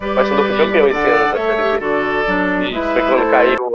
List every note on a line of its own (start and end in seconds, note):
0.00 0.89 G3
0.00 0.91 G4
0.00 0.89 B4
0.00 0.90 D5
0.89 1.34 D3
0.89 1.59 A4
0.89 1.34 D5
0.89 1.34 F#5
1.34 1.79 A3
1.34 1.79 C#5
1.34 1.80 E5
1.60 1.79 G4
1.79 2.24 D3
1.79 2.24 F#4
1.79 2.69 A4
1.79 2.72 D5
2.26 2.70 F#3
2.26 2.71 D4
2.70 3.15 G#3
2.70 3.58 E4
2.70 3.17 B4
2.70 3.16 E5
3.15 3.58 A3
3.15 3.58 A4
3.15 3.58 C5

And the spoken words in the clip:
Paysandu foi campeão esse ano da Série B. Isso. Foi quando caiu o